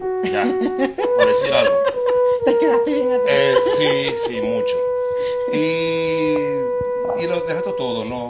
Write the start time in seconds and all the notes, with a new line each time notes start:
0.00 F#4
0.98 B4
1.43 C#5
1.93 B4
2.39 A#4
2.87 B4
4.08 A#4
4.33 B4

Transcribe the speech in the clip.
Ya, por decir algo. Te quedaste bien atrás. Eh, sí, sí, mucho. Y, y lo, de resto todo, ¿no?